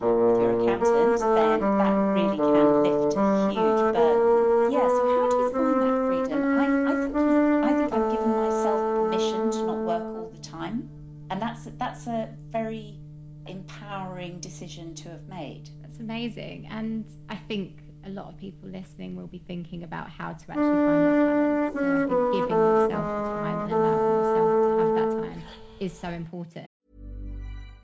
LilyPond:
\new Staff \with { instrumentName = "bassoon" } { \time 4/4 \tempo 4 = 76 ais,4 ais8 a8 g4 d4 | g8 a8 ais4 b4 c'4 | cis'4 d'4 a2~ | a4 d2.~ |
d1~ | d1~ | d2 d'4. cis'8 | b8 a8 gis4 a2 | }